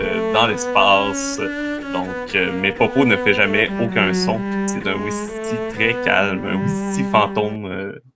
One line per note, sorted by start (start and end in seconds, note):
0.00 0.45 A3
0.45 0.91 B3
0.92 1.37 C#4
1.37 1.82 D4
1.82 2.04 C#4
2.05 2.28 B3
2.30 2.76 A#3
2.77 3.43 B3
3.43 3.66 A3
3.67 3.88 G3
3.88 4.34 F#3
4.34 4.80 G3
4.82 5.28 G#3
5.28 5.74 A3
5.75 6.19 B3
6.19 7.56 G3